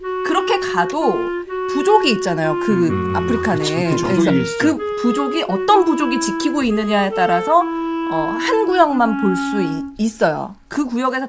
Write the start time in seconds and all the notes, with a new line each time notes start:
0.00 F#4
0.97 F4
1.46 F#4
2.40 F4
2.86 F#4
3.81 F4
4.25 A#4
4.76 G#4
5.46 F#4
5.69 E4
6.66 G#4
7.08 A4
7.56 E4
8.88 D4
8.98 C#4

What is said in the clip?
그렇게 가도 부족이 있잖아요. 그 음, 아프리카는. 그쵸, 부족이. 그 부족이 어떤 부족이 지키고 있느냐에 따라서 어, 한 구역만 볼수 있어요. 그 구역에서